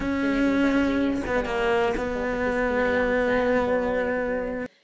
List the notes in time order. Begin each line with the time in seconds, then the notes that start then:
0.00 C#4
1.26 B3
1.45 A#3
1.96 B3